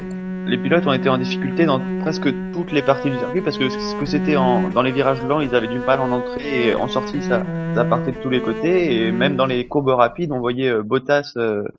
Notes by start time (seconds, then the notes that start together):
0.00 F#3
2.68 B3
3.37 G#3
4.06 F#3
4.72 A#3
5.45 B3
6.42 A3
6.79 G#3
7.16 F#3
7.44 E3
8.14 A3
8.82 F#3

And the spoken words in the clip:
Les pilotes ont été en difficulté dans presque toutes les parties du circuit parce que ce que c'était dans les virages lents, ils avaient du mal en entrée et en sortie, ça, partait de tous les côtés. Et même dans les courbes rapides, on voyait euh, Bottas, euh,